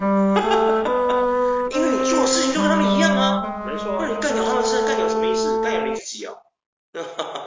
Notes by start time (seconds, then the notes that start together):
0.00 G3
0.41 A3
0.84 B3
1.71 C4
2.55 G3
3.41 G#3
4.28 A3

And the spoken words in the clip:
国，因为你做的事情都跟他们一样啊。没错。那你干掉他们是干掉什么意思？干掉你自己啊？